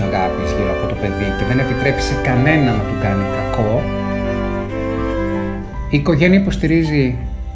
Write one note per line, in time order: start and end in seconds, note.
0.00 0.95 A3
0.00 0.93 C4
0.00 0.95 F#4
0.00 0.94 D5
0.93 2.81 B3
0.93 1.38 D4
0.93 4.22 G4
0.93 2.35 G5
1.38 1.85 C4
1.86 2.80 D4
2.35 2.81 F5
2.81 3.75 C4
2.81 3.75 E5
3.75 4.69 G3
3.75 4.69 B3
3.75 4.68 D5
4.22 4.69 F4
4.68 5.16 A3
4.68 5.16 C4
4.68 5.63 E4
4.68 5.61 C5
5.16 5.63 G3
5.16 5.64 E4